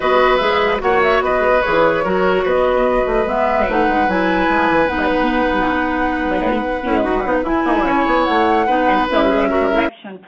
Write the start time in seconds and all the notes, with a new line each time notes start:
0.00 B3 F#4 B4 D#5
0.37 G#3 G#4 E5
0.79 A#3 F#4 C#5 F#5
1.02 E5
1.21 B3 B4 D#5
1.61 E3 G#4 C#5
2.03 F#3 F#4 A#4
2.45 B3 B4 D#5
3.06 A3
3.26 G#3 B3 E5
3.68 A3 D#4 F#5
3.87 G#3
4.08 F#3 E4 G#5
4.48 G#3
4.70 E3
4.87 B3 D#4 F#5
6.84 C#4 E4
7.03 D#4 F#4
7.23 B3 D#4
7.43 E4 G#5
7.66 D#4
7.84 C#4 C#5
8.06 B3
8.24 A3 F#5
8.66 B3 D#4 B4
9.09 C#4 E4 E5
9.28 G#4
9.49 F#4 A#4
9.71 E4